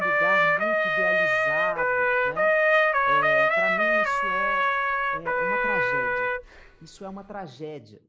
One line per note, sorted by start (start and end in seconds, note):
0.00 0.58 D5
0.59 1.75 D#5
1.76 2.34 B4
2.35 2.93 D#5
2.93 3.22 C#5
3.22 3.50 D#5
3.50 3.78 E5
3.78 4.05 D#5
4.05 5.22 C#5
5.26 6.42 B4